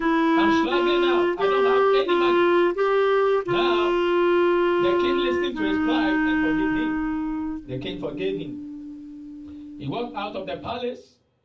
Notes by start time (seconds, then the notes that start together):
0.00 E4
0.69 F4
1.38 G4
2.05 F4
2.74 G4
3.45 F4
5.53 D#4
7.59 D4